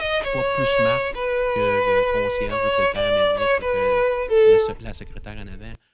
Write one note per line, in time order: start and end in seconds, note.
0.00 0.22 D#5
0.23 1.13 C#5
1.14 2.49 B4
2.50 2.94 C#5
2.95 3.37 D5
3.37 3.60 C#5
3.61 4.28 B4
4.28 4.73 A4